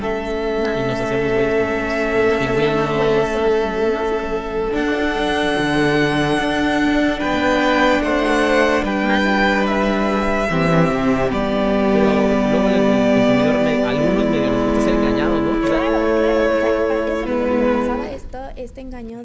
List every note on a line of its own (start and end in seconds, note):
0.00 4.73 A3
0.00 4.71 C#4
0.00 7.19 A4
0.00 4.73 E5
4.71 10.46 D4
4.71 5.56 D4
4.71 7.20 F#5
5.57 6.37 D3
6.37 7.20 D4
7.19 8.00 B3
7.19 8.01 B4
7.19 8.02 G5
8.00 8.82 A3
8.00 8.83 C5
8.00 8.84 F#5
8.83 10.47 G3
8.83 10.48 B4
8.83 9.66 G5
9.66 11.30 E5
10.49 10.90 E3
10.49 11.29 C4
10.49 13.97 G4
10.90 11.31 C3
11.29 13.97 G3
11.29 15.60 B3
11.29 15.61 D5
13.97 15.61 G#3
13.97 18.08 E4
15.61 17.25 A3
15.61 17.26 A3
15.61 17.25 C#5
17.26 18.10 G#3
17.26 18.08 B3
17.26 18.08 B4